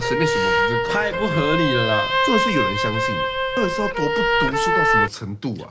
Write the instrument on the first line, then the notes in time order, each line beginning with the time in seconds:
oboe
0.00 A#4
1.12 C5
3.94 A#4
4.51 A4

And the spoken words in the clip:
随便什么不是？太不合理了啦！这个是有人相信的，到底是要多不读书到什么程度啊？